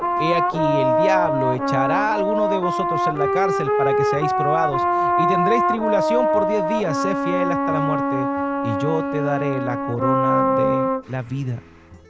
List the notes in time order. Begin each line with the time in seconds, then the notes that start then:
0.00 F4
0.54 D#4
1.57 C#4
2.09 D#4
2.61 F4
3.14 G4
3.66 G#4
4.20 F#4
4.71 F4
5.78 D#4
6.84 C#4
9.97 C4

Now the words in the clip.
He aquí, el diablo echará a alguno de vosotros en la cárcel para que seáis probados, y tendréis tribulación por diez días, sé fiel hasta la muerte, y yo te daré la corona de la vida.